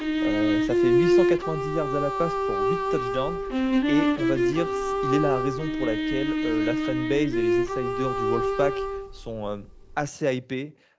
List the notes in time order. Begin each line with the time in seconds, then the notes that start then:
0.00 D#4
0.68 F4
1.41 G4
3.50 C4
3.82 D4
4.18 E4
4.35 F4
4.55 G4
5.58 D#4
7.32 F4
7.67 G4